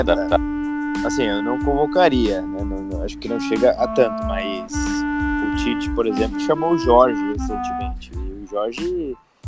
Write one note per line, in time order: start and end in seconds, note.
0.00 3.24 D4
3.24 3.70 C#4
3.75 4.68 A3
4.69 6.05 D4
6.05 6.28 C4
6.29 6.52 D4
6.52 6.99 E4
7.01 7.35 D4
7.35 7.47 C4
7.47 7.93 B3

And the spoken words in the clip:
adaptar. Assim, eu não convocaria, né? Não, não, acho que não chega a tanto, mas o Tite, por exemplo, chamou o Jorge recentemente. E o Jorge,